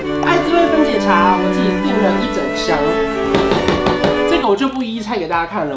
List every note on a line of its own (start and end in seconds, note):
0.00 0.44 D3
0.00 2.67 D4
0.00 0.91 F#4
0.00 1.82 D5
0.48 0.92 A3
0.92 1.36 G3
0.92 2.66 B4
1.36 1.79 F#3
1.79 2.23 G3
1.79 3.55 E5
2.24 3.56 A3
2.66 3.55 C#4
2.66 3.10 A4
3.14 3.58 G4
3.55 4.44 B3
3.55 4.44 D4
3.55 4.01 F#4
3.55 4.43 D5
4.01 4.44 G#4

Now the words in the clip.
爱之味分解茶，我自己订了一整箱。这个我就不一一拆给大家看了。